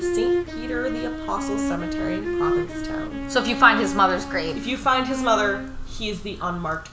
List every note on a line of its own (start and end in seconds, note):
0.00 0.44 F4
0.47 1.35 D#4
1.35 1.78 C#4
1.78 2.23 D#4
2.23 2.67 F4
2.68 3.10 D#4
3.10 4.86 C#4
4.86 5.75 C4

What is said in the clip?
St. Peter the Apostle Cemetery in Provincetown. So if you find his mother's grave, If you find his mother, he is the unmarked